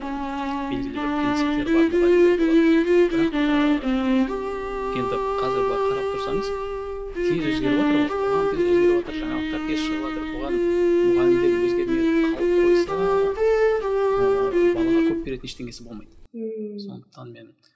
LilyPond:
\new Staff \with { instrumentName = "viola" } { \time 4/4 \tempo 4 = 126 cis'2 d'4. e'8 | f'4 e'4 f'8 e'8 d'4 | c'4 g'2.~ | g'2. f'8 dis'8 |
d'4 g'4 f'4 dis'4~ | dis'2 f'2~ | f'4 e'4 f'4 g'4 | a'4 g'4. f'8 e'4 | }